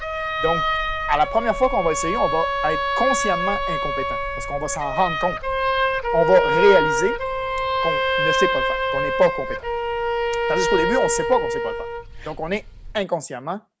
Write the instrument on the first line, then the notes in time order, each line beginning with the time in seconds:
oboe
0.00 D#5
1.22 C#5
4.79 D#5
5.42 C5
6.03 A#4
7.19 C5
9.63 A#4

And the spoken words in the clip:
Donc, à la première fois qu'on va essayer, on va être consciemment incompétent parce qu'on va s'en rendre compte. On va réaliser qu'on ne sait pas le faire, qu'on n'est pas compétent. Tandis qu'au début, on ne sait pas qu'on ne sait pas le faire. Donc, on est inconsciemment